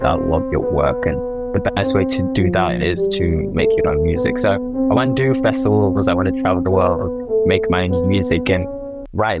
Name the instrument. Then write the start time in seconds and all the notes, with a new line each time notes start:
tuba
0.00 C4
0.60 B3
1.80 C4
2.38 F3
2.95 G3
3.57 A3
4.14 B3
4.73 C4
6.69 B3
7.28 A3
7.89 B3
8.46 C#4